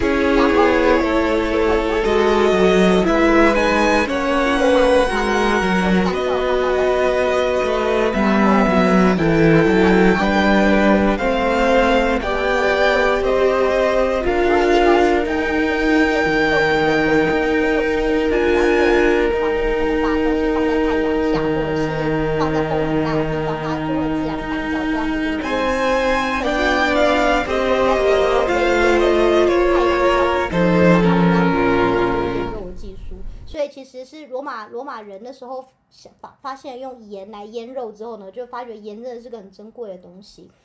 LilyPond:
<<
  \new Staff \with { instrumentName = "violin" } { \time 4/4 \tempo 4 = 59 cis''2 dis''4 e''8 gis''8 | fis''2 dis''2 | e''4 g''2 f''4 | g''4 dis''4 f''4 g''4~ |
g''2 gis''4 g''4~ | g''1~ | g''4 gis''4 g''8 f''8 dis''4 | f''8 dis''8 cis''4 c''8 ais'4. | }
  \new Staff \with { instrumentName = "violin" } { \time 4/4 gis'4 a'2 b'4 | cis''8 b'8 ais'4 b'2~ | b'4 a'4 b'4 c''4 | d''4 c''4 ais'2~ |
ais'1~ | ais'1~ | ais'4 c''4 d''4 c''4~ | c''4. ais'8 a'4 f'4 | }
  \new Staff \with { instrumentName = "viola" } { \time 4/4 e'2 fis'4 e'8 dis'8 | cis'4 fis'2. | b4 e'4 d'4 c'4 | g'2 f'4 dis'4~ |
dis'2 f'4 dis'4~ | dis'1~ | dis'2 d'4 g'4 | f'2 dis'8 cis'4. | }
  \new Staff \with { instrumentName = "cello" } { \time 4/4 cis'8 b8 a4 gis8 fis8 gis4 | ais4 gis8 fis8 b4. a8 | g8 fis8 e8 fis8 g4 a4 | b4 c'4 d'4 dis'4 |
dis4 dis'4 d'4 dis'4~ | dis'4 dis2. | dis'4 c'4 b4 c'8 ais8 | a4 ais4 f4 ais,4 | }
>>